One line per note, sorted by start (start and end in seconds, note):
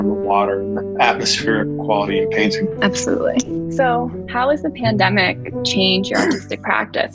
0.00 1.37 G3
1.39 2.08 D3
2.09 2.76 A3
2.76 3.45 B3
3.47 4.11 E3
4.11 4.80 F#3
4.83 5.52 B2
5.52 6.20 B3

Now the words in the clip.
on the water and the atmospheric quality in painting. Absolutely. So, how has the pandemic changed your artistic practice?